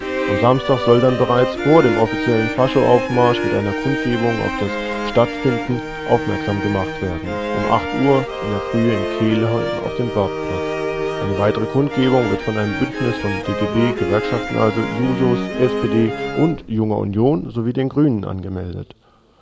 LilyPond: <<
  \new Staff \with { instrumentName = "violin" } { \time 4/4 \tempo 4 = 116 c''4 d''4 dis''4 f''4 | g''4 gis''2 g''4~ | g''4 f''2 g''4~ | g''2 f''2 |
dis''2 d''4 dis''4~ | dis''2. f''4 | g''4 gis''4 dis''4 f''4~ | f''4 dis''2 f''4 | }
  \new Staff \with { instrumentName = "violin" } { \time 4/4 g'4 d''4. c''8 ais'4~ | ais'4 c''4 ais'2 | c''2 ais'2~ | ais'2 c''4 ais'4 |
c''2 ais'2~ | ais'1~ | ais'4 gis'8 ais'8 c''8 ais'8 gis'4 | ais'2 gis'2 | }
  \new Staff \with { instrumentName = "viola" } { \time 4/4 dis'4 g'2 f'4 | dis'2 f'4 dis'4~ | dis'2 d'4 dis'4~ | dis'2. d'4 |
g'4 f'2 g'4~ | g'2. d'4 | dis'2 gis'8 fis'8 f'8 dis'8 | cis'2 c'4 gis4 | }
  \new Staff \with { instrumentName = "cello" } { \time 4/4 c'4 b4 c'4 d'4 | dis'8 d'8 c'4 d'4 dis'4 | c'4 gis4 ais4 dis4~ | dis2 gis4 ais4~ |
ais4 a4 ais4 dis4~ | dis2. ais4 | dis'8 cis'8 c'8 ais8 gis4 cis'8 c'8 | ais8 gis8 fis4 gis4 cis4 | }
>>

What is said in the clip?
am Samstag soll dann bereits vor dem offiziellen Faschoaufmarsch mit einer Kundgebung auf das Stattfinden aufmerksam gemacht werden, um 8 Uhr in der Früh in Kelheim auf dem Wörthplatz. Eine weitere Kundgebung wird von einem Bündnis von DGB, Gewerkschaften also, Jusos, SPD und Junger Union sowie den Grünen angemeldet.